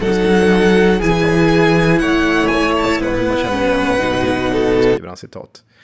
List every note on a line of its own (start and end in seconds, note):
0.00 1.00 F#3
0.00 1.00 D#4
0.00 0.99 A4
0.00 1.01 F#5
0.99 2.01 E3
0.99 3.50 E4
0.99 1.99 G#4
0.99 1.99 G#5
1.99 2.98 A3
1.99 3.00 C#5
1.99 2.47 F#5
2.47 2.72 G#5
2.77 3.02 A5
2.98 3.98 B3
2.98 4.50 B4
2.98 4.97 F#5
3.50 3.99 C#4
3.99 4.97 B2
3.99 4.97 D#4
4.52 4.97 A4